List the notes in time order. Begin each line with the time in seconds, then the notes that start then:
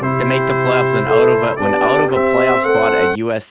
0.00 C3 E4 G4 C5
1.06 A3 A4
1.56 B3 D4 G4 D5
2.12 C4 E5
2.62 A3 A4 F#5